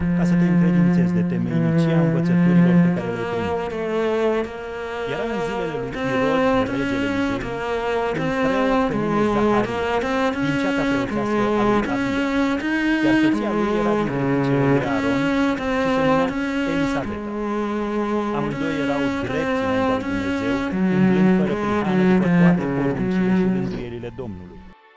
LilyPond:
\new Staff \with { instrumentName = "cello" } { \time 4/4 \tempo 4 = 81 f2 e4 f4 | ais4 a4 ais2 | c'4 cis'4 ais4 c'4 | gis4 ais8 c'8 cis'4 gis4 |
cis'4 dis'4 gis4 cis4 | cis'4 c'4 cis'4 gis4~ | gis4 cis'4 c'4 cis'4 | fis4 gis8 fis8 f8 cis8 fis4 | }